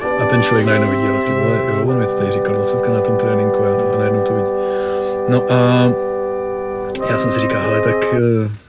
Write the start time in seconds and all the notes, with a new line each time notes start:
0.00 B3 D4 G4 D5
0.62 C4 E5
1.26 C3
1.87 G3 B3 D5
6.94 C4 D#5
7.60 G#4